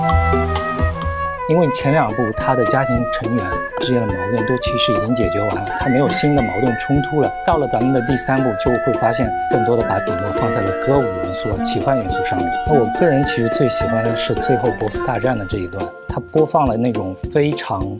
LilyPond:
\new Staff \with { instrumentName = "flute" } { \time 4/4 \tempo 4 = 130 e''4 dis''4 cis''4 b'4~ | b'8 cis''8 dis''4 e''8 dis''8 cis''4 | b'2 d''4 e''4 | fis''1~ |
fis''2 e''2 | fis''4 e''2.~ | e''4 fis''8 e''8 fis''2~ | fis''4 e''2 fis''4 | }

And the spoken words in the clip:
因为前两部他的家庭成员之间的矛盾都其实已经解决完了，他没有新的矛盾冲突了。到了咱们的第三部，就会发现更多的把笔墨放在了歌舞元素、啊、奇幻元素上面。那我个人其实最喜欢的是最后 BOSS 大战的这一段，他播放了那种非常